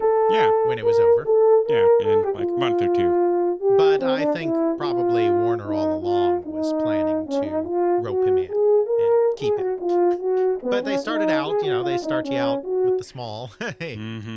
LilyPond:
\new Staff \with { instrumentName = "horn" } { \time 4/4 \tempo 4 = 147 a'2 ais'4 a'4 | ais'4 a'8 g'16 f'2~ f'16~ | f'8. g'4 c'8 d'8 e'4 f'16~ | f'4.~ f'16 dis'4 f'4 dis'16~ |
dis'4.~ dis'16 cis'8 dis'8 f'4 fis'16~ | fis'8. gis'4 ais'4~ ais'16 gis'8 fis'8 | f'4 fis'4 b8 cis'8 dis'4 | gis'8 fis'8 f'8 dis'8 cis'4 fis'4 | }